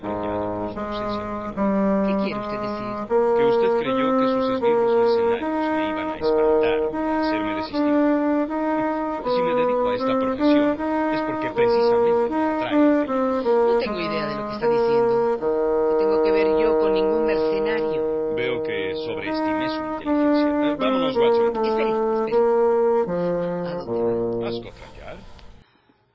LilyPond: \new Staff \with { instrumentName = "bassoon" } { \time 4/4 \tempo 4 = 78 gis,4 gis4 g4 gis4 | ais4 c'4 ais4 dis'4 | dis4 dis'4 d'4 dis'4 | b4 c'8 d'8 dis'4 ais4 |
dis'8 d'8 c'8 ais8 gis4 ais4 | dis1~ | dis4 dis'4 d'4 c'8 ais8 | a4 ais4 f4 ais,4 | }